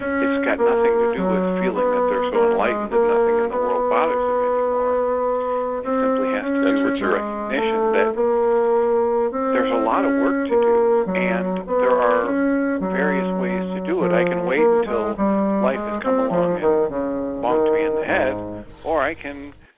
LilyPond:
\new Staff \with { instrumentName = "bassoon" } { \time 4/4 \tempo 4 = 103 cis'4 ais4 fis4 b4 | ais8 gis8 ais4 b2~ | b2 c'4 cis'4 | gis4 a4 ais2 |
c'4 cis'4 ais4 fis4 | b4 cis'4 fis2 | f4 ais8 gis8 g4 gis8 c'8 | f8 dis8 cis4 dis4 gis,4 | }